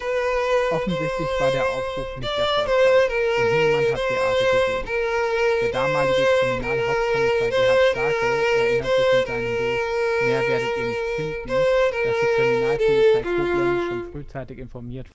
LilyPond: \new Staff \with { instrumentName = "violin" } { \time 4/4 \tempo 4 = 136 b'2 c''2~ | c''4 d''4 c''4 ais'4~ | ais'4 c''2 ais'4~ | ais'4 c''2 ais'4~ |
ais'4 c''4 ais'2 | c''4 ais'2.~ | ais'2 c''4 ais'4~ | ais'4 a'4 f'2 | }